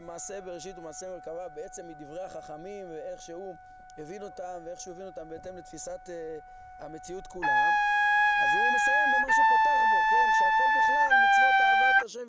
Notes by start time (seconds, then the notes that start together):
0.00 F#5
7.42 G#5
9.27 A5
11.09 G5